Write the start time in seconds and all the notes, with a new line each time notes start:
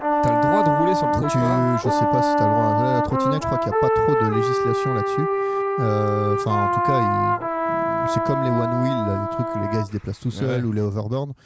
0.00 D4
1.22 E4
1.86 D4
3.12 C4
3.40 E4
3.71 A4
4.31 G4
6.49 F4
7.40 E4